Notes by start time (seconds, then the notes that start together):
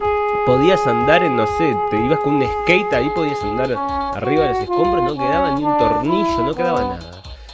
0.00 G#4
3.70 C#4
4.20 F#4
4.64 F4
5.13 C#4
5.59 D4
6.04 E4
6.53 B3